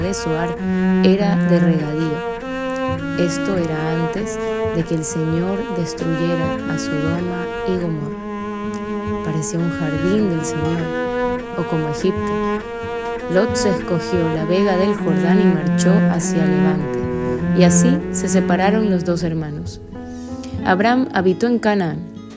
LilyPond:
\new Staff \with { instrumentName = "cello" } { \time 4/4 \tempo 4 = 100 ais4 fis4 f4 ais4 | c'4 cis'4 ais4 a4 | ais2 c'4 cis'4 | ais4 gis2. |
cis'4 ais4 b4 ais4 | gis4 ais4 b4 ais4 | gis4 fis4 f4 fis4 | b,4 f4 fis2 | }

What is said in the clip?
de Zoar era de regadío. Esto era antes de que el Señor destruyera a Sodoma y Gomorra. Parecía un jardín del Señor, o como Egipto. Lot se escogió la vega del Jordán y marchó hacia Levante y así se separaron los dos hermanos. Abraham habitó en Canaán,